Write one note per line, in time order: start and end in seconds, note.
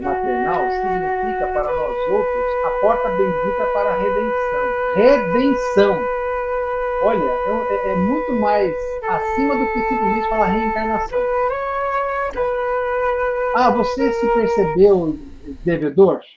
0.00 1.64 F#4
1.66 9.02 B4
9.02 11.07 A4
11.11 11.49 B4
11.49 12.31 C#5
12.34 13.98 B4
13.98 14.80 A#4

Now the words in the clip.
maternal significa para nós outros a porta bendita para a redenção. Redenção. Olha, é, é, é muito mais acima do que simplesmente falar reencarnação. Né? Ah, você se percebeu devedor?